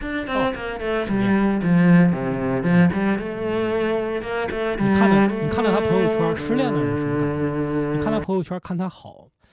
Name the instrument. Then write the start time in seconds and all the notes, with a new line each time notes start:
cello
0.01 D4
0.27 C4
0.55 A#3
0.80 A3
1.08 G3
1.62 F3
2.12 C3
2.63 F3
2.93 G3
3.18 A3
4.22 A#3
4.51 A3
4.78 G3
5.29 A3
6.37 D3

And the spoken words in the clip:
哦，失恋，嗯嗯。嗯你看了，你看到他朋友圈，失恋的人什么感觉？你看他朋友圈，看他好，